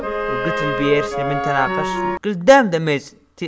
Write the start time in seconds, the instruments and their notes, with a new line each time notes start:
0.00 bassoon G#3, clarinet G#4, oboe C5, flute D#5
1.09 bassoon C#3, oboe C#5, flute F5
1.65 bassoon F#3, clarinet F#4, flute A#5
1.92 clarinet F4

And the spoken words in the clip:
وقلت لبيرس نبي نتناقش قلت دام ذا ميز